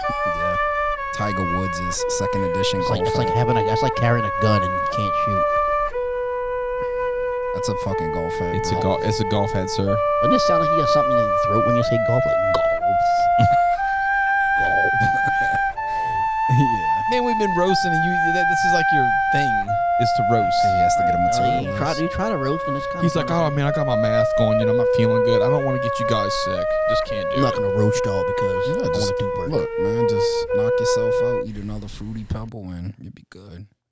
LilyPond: \new Staff \with { instrumentName = "flute" } { \time 4/4 \tempo 4 = 61 d''4 cis''4 b'4 a'4 | cis''4 d''4 b'2 | a'2 d''2 | e''4 f''4 g''2 |
a''2 g''2 | f''2 cis''2 | dis''4 b'4 cis''4 dis''8 cis''8 | b'2 ais'4 b'4 | }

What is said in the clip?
Yeah. Tiger Woods' second edition It's golf like it's like having a. It's like carrying a gun and you can't shoot. That's a fucking golf head. It's bro. a golf. It's a golf head, sir. Doesn't this sound like you got something in your throat when you say golf? Like golf, golf. golf. yeah. Man, we've been roasting, and you. That, this is like your thing is to roast. He has to get a Uh, material. you, try, you try to roast, and it's kind He's of like, oh man, I got my mask on. You know, I'm not feeling good. I don't want to get you guys sick. Just can't do I'm not it. going to roast y'all because Yeah, I want just to do work. Look, man, just knock yourself out, eat another fruity pebble, and you'll be good.